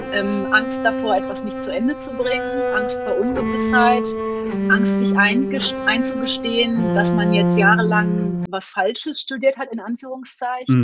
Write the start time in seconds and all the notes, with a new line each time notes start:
0.00 C4
2.23 B3
3.37 A3
4.50 G3
5.64 C4
6.76 F3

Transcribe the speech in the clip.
Ähm, Angst davor, etwas nicht zu Ende zu bringen, Angst vor Ungewissheit, Angst, sich einzugestehen, dass man jetzt jahrelang was Falsches studiert hat, in Anführungszeichen.